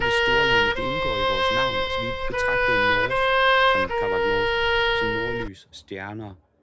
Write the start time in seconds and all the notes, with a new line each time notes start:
0.00 A#4
0.75 C5
2.32 B4
3.09 C5
3.89 A#4